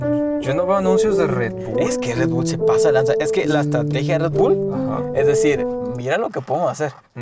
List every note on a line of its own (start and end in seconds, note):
0.00 0.43 D4
0.43 0.84 C#4
0.84 1.05 A3
1.09 1.29 G3
1.29 1.71 F#3
1.71 2.14 B3
2.15 2.58 E3
2.59 3.41 A3
3.41 4.27 D3
4.33 4.73 G3
4.73 4.94 C4
4.94 5.15 B3
5.16 5.55 A3
5.55 5.98 B3